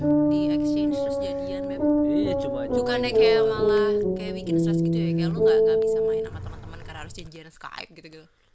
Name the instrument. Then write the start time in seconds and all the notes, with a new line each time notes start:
tuba
0.00 D4
0.89 C#4
1.79 D4
2.24 C#4
2.69 B3
3.11 A3
3.58 G#3
4.02 F#3
4.45 E3
5.37 A3